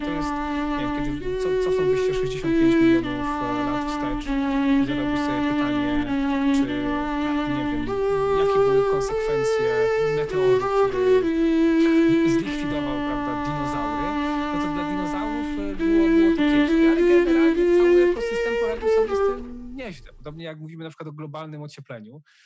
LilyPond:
\new Staff \with { instrumentName = "viola" } { \time 4/4 \tempo 4 = 99 d'2 fis'2 | e'4 d'2 cis'4 | d'2 cis'4 d'4~ | d'4 g'2 a'4~ |
a'4 fis'8 g'8 fis'8 e'4.~ | e'8 d'2.~ d'8~ | d'2 e'4 d'8 e'8 | f'8 e'8 f'4 ais'4 a'8 g'8 | }